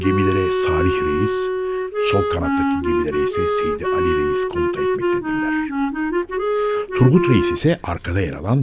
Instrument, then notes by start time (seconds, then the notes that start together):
clarinet
0.00 F#4
1.91 G#4
2.38 C#4
2.81 F4
3.09 F#4
3.30 G#4
3.80 F#4
4.51 F4
4.73 F#4
4.98 F4
5.20 D#4
5.67 C#4
5.91 D#4
6.11 F4
6.29 F#4
6.38 G#4
6.88 F#4
7.11 F4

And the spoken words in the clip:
gemilere Salih Reis, sol kanattaki gemilere ise Seydi Ali Reis komuta etmektedirler. Turgut Reis ise arkada yer alan